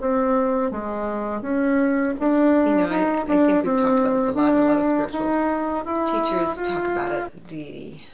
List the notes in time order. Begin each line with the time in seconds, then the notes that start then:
0.00 C4
0.71 G#3
1.41 C#4
2.19 D4
2.89 D#4
3.27 D4
3.64 C4
4.34 D4
5.12 D#4
5.85 E4
6.56 F4